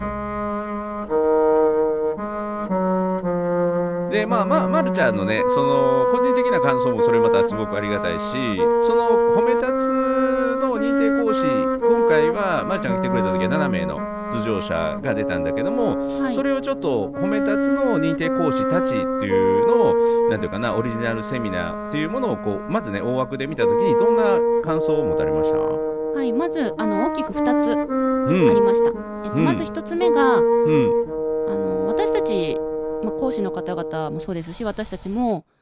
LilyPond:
\new Staff \with { instrumentName = "bassoon" } { \time 4/4 \tempo 4 = 56 gis4 dis4 gis8 fis8 f4 | fis4 b4. ais8 gis4 | ais4 c'4 cis'8 c'8 ais8 gis8 | fis4 gis4 cis2 |
cis'4 c'4 ais4 gis4~ | gis2 ais4 dis4~ | dis4 dis'8 d'8 c'8 ais8 gis4 | ais4 dis2. | }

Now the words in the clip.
で、まあまあ、まるちゃんのね、その、個人的な感想もそれまたすごくありがたいし、その、褒め立つ の認定講師、今回は、まるちゃんが来てくれた時は7名の出場者が出たんだけども、はいそれをちょっと褒め立つの認定講師たちっていうのを、なんていうかな、オリジナルセミナーっていうものを、こう、まずね、大枠で見た時に、どんな感想を持たれました？はいまずあの大きく2つ うん。ありました、えっと、うんまず1つ目がうん。あの私たちまあ、講師の方々もそうですし私たちも